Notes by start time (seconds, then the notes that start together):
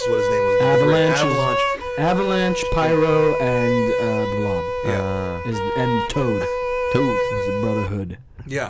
0.00 B4
1.18 C#5
1.80 B4
5.51 A#4
6.13 B4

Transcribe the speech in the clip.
Is what his name was. Avalanche, is- Avalanche. Avalanche, Pyro, and uh, the Blob. Yeah. Uh, Is and Toad Toad. was the Brotherhood Yeah.